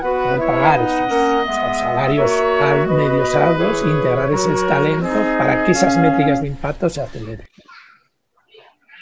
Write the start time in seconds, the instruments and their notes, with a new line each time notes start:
0.00 bassoon B3, clarinet F#4, oboe B4, flute F#5
0.36 clarinet E4, oboe C#5, flute E5
0.72 clarinet D#4, oboe D#5, flute F#5
1.06 bassoon A#3, clarinet C#4
1.43 bassoon G#3, clarinet B3, flute E5
2.16 bassoon A#3, clarinet F#4, oboe C#5
2.86 bassoon B3, oboe B4, flute D#5
3.56 bassoon E3, clarinet G#4, flute C#5
4.31 bassoon F#3, clarinet F#4, oboe A#4
4.98 bassoon C4, oboe G#4, flute D#5
5.05 clarinet D#4
5.71 clarinet C#4, bassoon C#4, flute F5